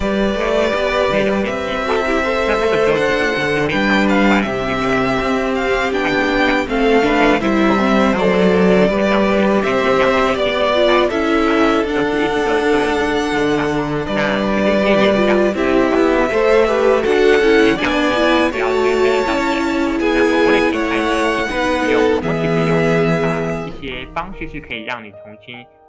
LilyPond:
<<
  \new Staff \with { instrumentName = "violin" } { \time 4/4 \tempo 4 = 81 d''2 e''2 | fis''4 g''8 f''8 e''4. f''8 | g''4 f''4 e''4 d''4~ | d''4 e''4 d''4 e''4 |
fis''2. d''4~ | d''4 e''2 fis''4 | gis''4 a''2 gis''4 | fis''2 e''2 | }
  \new Staff \with { instrumentName = "violin" } { \time 4/4 b'2~ b'8 a'16 g'16 c''4~ | c''4 b'4 g'2~ | g'4 a'8 b'8 c''2 | b'4 c''4 d''4 a'4~ |
a'2. b'4~ | b'4 g'4 c''8 b'8 a'4 | d''4 cis''2 gis'4 | cis''4 b'8 a'8 gis'2 | }
  \new Staff \with { instrumentName = "viola" } { \time 4/4 g'2~ g'8 fis'16 e'16 a'4~ | a'4 d'4 c'2 | d'4 c'8 d'8 e'8 c'8 a'4 | g'2~ g'8 f'8 e'4 |
d'1 | g'8 f'8 e'4 a'8 g'8 fis'8 e'8 | d'8 e'8 fis'4 e'2~ | e'4 dis'4 b2 | }
  \new Staff \with { instrumentName = "cello" } { \time 4/4 g8 a8 b8 g8 c'4. a8 | d'8 d8 g4 c4 c'4 | b4 a4 g4 fis4 | g4 c'4 b4 cis'4 |
d'2 d4 g4~ | g4 c'8 b8 a4 d'8 cis'8 | b4 a4 cis'4 b4 | a4 b4 e2 | }
>>